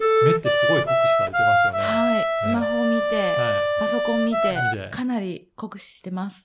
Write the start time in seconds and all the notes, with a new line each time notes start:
0.00 A4
0.44 D5
0.86 E5
1.32 F5
1.72 E5
2.59 D5
4.31 E5
4.53 F#5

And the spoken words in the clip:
目ってすごい酷使されてますよね。はい。スマホを見て、はい。パソコン見て見てかなり酷使してます。